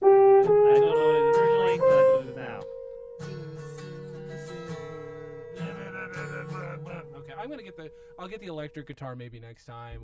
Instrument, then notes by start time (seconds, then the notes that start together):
horn
0.02 G4
0.45 G#4
0.90 A#4
1.79 C5
2.24 A#4